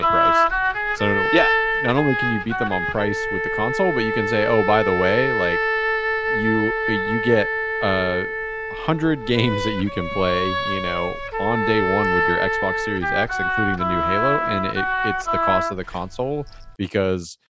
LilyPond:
\new Staff \with { instrumentName = "oboe" } { \time 4/4 \tempo 4 = 122 e'4 fis'8 gis'8 a'2 | gis'4 fis'8 gis'8 a'2~ | a'1~ | a'1~ |
a'2. b'4 | cis''2. a'4~ | a'2~ a'8 g'8 fis'4 | e'2 fis'4 e'4 | }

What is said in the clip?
of the price. So yeah, not only can you beat them on price with the console, but you can say, oh, by the way, like you you get a uh, hundred games that you can play, you know, on day one with your Xbox Series X, including the new Halo, and it, it's the cost of the console because